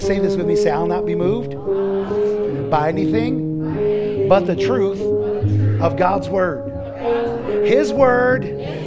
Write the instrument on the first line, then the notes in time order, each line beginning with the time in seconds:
tuba
0.01 G3
0.41 G#3
1.21 C#3
1.65 G3
2.08 G#3
2.48 C#3
2.92 D#3
3.74 G#3
4.15 G3
4.34 F3
4.56 G3
4.98 G#3
5.40 G#2
5.79 C#4
7.03 A#3
7.47 G#3
7.86 C#4
8.29 C#3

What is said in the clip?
Say this with me. Say, I'll not be moved by anything but the truth of God's word. His word